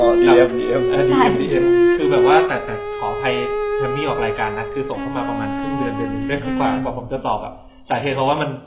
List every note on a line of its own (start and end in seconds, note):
0.00 0.49 F4
0.49 1.48 F#4
1.50 1.99 F4
1.99 2.48 F#4
2.48 4.94 G#4
4.94 6.42 C#4
6.42 6.91 C4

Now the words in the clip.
DM DM เออ DM DM คือแบบว่าแต่แต่ขออภัย แทมมี่ออกรายการนะคือส่งเข้ามาประมาณครึ่งเดือนเดือนหนึ่งได้กว่ากว่าผมจะตอบอะสาเหตุเพราะว่ามัน